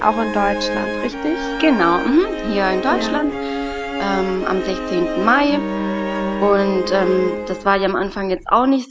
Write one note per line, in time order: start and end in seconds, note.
0.00 1.11 G#3
0.00 1.09 D#4
0.00 1.11 C5
0.00 1.11 G#5
1.09 2.17 A#3
1.09 2.16 C#4
1.09 2.20 A#4
1.09 2.19 G5
2.16 3.26 C4
2.16 3.25 D#4
2.16 5.47 G#4
2.16 3.28 D#5
3.29 4.38 C#4
3.29 4.39 C#4
3.29 4.38 F5
4.38 5.48 C4
4.38 7.65 D#4
4.38 5.47 D#5
5.47 6.57 G3
5.47 6.54 A#4
5.47 6.56 C#5
6.54 7.67 G#3
6.54 7.63 G#4
6.54 7.66 C5